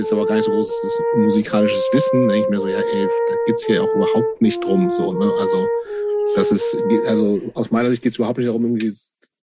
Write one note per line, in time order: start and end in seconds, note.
0.00 0.68 A4
0.68 1.41 A#4
1.49 2.55 C5
2.55 3.62 A#4
3.62 4.35 A4
4.41 5.12 F4
5.12 5.85 A#4
5.85 6.58 G#4
6.58 7.31 A#4